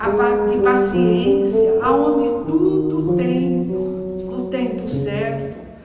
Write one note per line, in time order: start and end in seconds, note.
0.04 0.58 G#3
0.58 0.89 G3
0.93 1.23 F3
1.23 1.51 G3
1.51 1.82 A3
1.85 2.44 A#3
2.44 3.05 D#3
3.06 3.67 F3
3.67 4.90 F#3
4.92 5.53 C#3